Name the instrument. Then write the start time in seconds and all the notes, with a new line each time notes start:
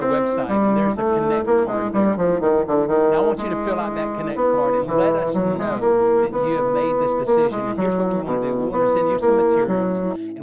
bassoon
0.00 C4
0.48 G3
0.96 A3
1.46 A#3
1.66 G#3
1.93 G3
2.17 F3
2.40 D#3
2.67 D3
2.87 D#3
3.37 G#3
4.35 B3
4.87 E3
5.33 F#3
5.57 G#3
5.80 A#3
6.31 B3
7.25 A#3
7.50 G#3
7.76 F#3
8.24 B2
8.71 B3
9.20 A#3
9.67 F#3